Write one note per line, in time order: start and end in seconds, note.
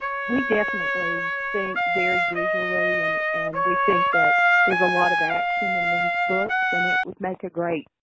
0.00 1.75 C#5
1.75 2.34 F5
2.34 3.52 D#5
3.53 4.12 C#5
4.12 4.70 F5
4.70 5.29 G#5
5.29 6.47 F5
6.48 7.03 F#5